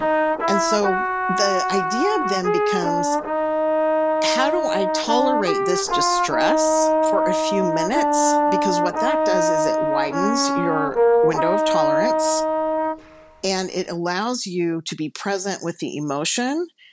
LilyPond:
\new Staff \with { instrumentName = "trombone" } { \time 4/4 \tempo 4 = 148 dis'4 e'4 fis'2~ | fis'2 gis'4 d'4 | dis'1~ | dis'8 d'4 g'4 f'4 dis'8~ |
dis'2.~ dis'8 d'8~ | d'2 dis'2~ | dis'4 cis'2 ais4 | dis'1 | }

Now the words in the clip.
And so the idea then becomes how do i tolerate this distress for a few minutes? Because what that does is it widens your window of tolerance and it allows you to be present with the emotion